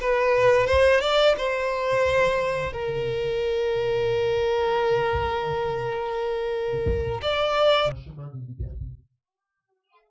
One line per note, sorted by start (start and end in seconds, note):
0.00 0.66 B4
0.66 1.00 C5
1.00 1.35 D5
1.37 2.72 C5
2.72 7.21 A#4
7.22 7.91 D5